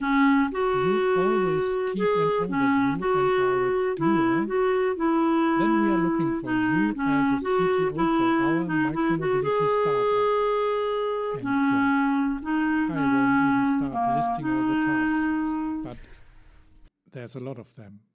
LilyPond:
\new Staff \with { instrumentName = "clarinet" } { \time 4/4 \tempo 4 = 121 cis'4 fis'2. | gis'4 cis'4 fis'2 | e'4 fis'4 e'2~ | e'4 dis'4 cis'4 fis'4 |
e'4. dis'8 e'8 fis'8 gis'4~ | gis'2. cis'4~ | cis'4 dis'4 cis'2 | ais4 dis'2. | }